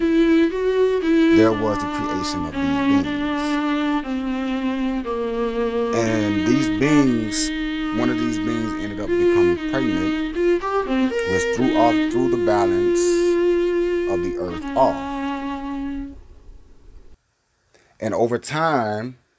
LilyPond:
\new Staff \with { instrumentName = "viola" } { \time 4/4 \tempo 4 = 119 e'4 fis'4 e'4 d'4~ | d'4 cis'4 d'2 | c'2 ais2 | dis'4. d'8 dis'2~ |
dis'2 f'4 dis'4~ | dis'8 f'8 g'8 c'8 ais'4 dis'4 | f'1~ | f'8. dis'16 cis'2. | }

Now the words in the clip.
There was the creation of these beings. And these beings, one of these beings ended up becoming pregnant, which threw off threw the balance of the earth off. And over time,